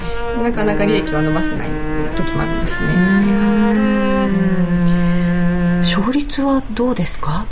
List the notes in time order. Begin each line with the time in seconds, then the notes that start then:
0.00 A#3
0.54 D#3
1.04 D#4
1.59 D#3
2.12 E4
2.69 F4
3.23 A#3
3.75 C4
4.30 F3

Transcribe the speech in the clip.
うん、なかなか利益は伸ばせない時もあるんですね勝率はどうですか？